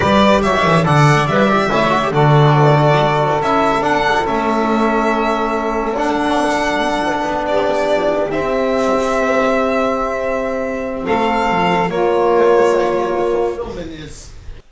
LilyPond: <<
  \new Staff \with { instrumentName = "violin" } { \time 4/4 \tempo 4 = 141 d''4 e''4 fis''4 e''4~ | e''4 d''2. | e''4 fis''4 e''2~ | e''2 fis''2~ |
fis''4. d''2 e''8~ | e''1~ | e''2 f''2 | cis''1 | }
  \new Staff \with { instrumentName = "saxophone" } { \time 4/4 b'4 cis''4 d''2 | cis''4 a'2.~ | a'1~ | a'1~ |
a'4. g'2~ g'8~ | g'1~ | g'2 a'2 | f'1 | }
  \new Staff \with { instrumentName = "trombone" } { \time 4/4 g'2 a'4 b'8 g'8 | e'8 fis'16 g'16 fis'2. | e'4 d'4 cis'2~ | cis'2 d'2~ |
d'2.~ d'8 c'8~ | c'1~ | c'1 | ais1 | }
  \new Staff \with { instrumentName = "double bass" } { \time 4/4 g4 fis8 e8 d4 g4 | a4 d2. | cis'4 d'4 a2~ | a2 d'2~ |
d'4 b2~ b8 c'8~ | c'1~ | c'2 a4 f4 | ais1 | }
>>